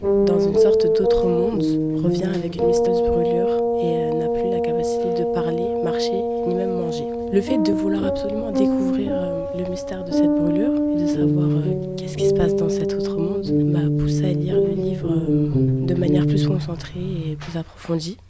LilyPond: \new Staff \with { instrumentName = "tuba" } { \time 4/4 \tempo 4 = 116 g4 a4 ais4 dis4 | f4 ais2.~ | ais1~ | ais2~ ais8 dis'4 cis'8~ |
cis'8 c'4 cis'2 d'8~ | d'4. d4 fis4 g8~ | g2 d2 | g8 fis8 e8 d8 c4 d4 | }